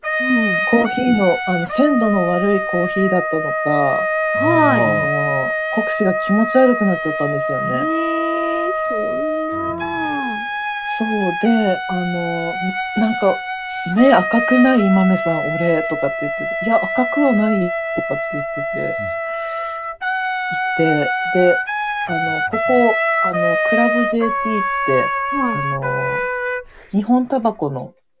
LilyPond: \new Staff \with { instrumentName = "trumpet" } { \time 4/4 \tempo 4 = 72 dis''4 fis''4 dis''2~ | dis''1~ | dis''2.~ dis''8. gis''16~ | gis''4.~ gis''16 fis''2~ fis''16~ |
fis''8. dis''4 e''2~ e''16~ | e''1 | fis''2 gis''8 fis''8 e''4 | dis''4 cis''2 b'4 | }